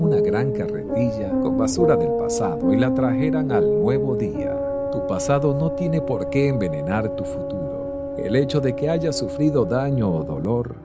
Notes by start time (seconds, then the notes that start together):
0.00 G#3
0.89 C#4
1.29 C4
1.77 A#3
2.61 C4
3.47 G#3
4.34 C#4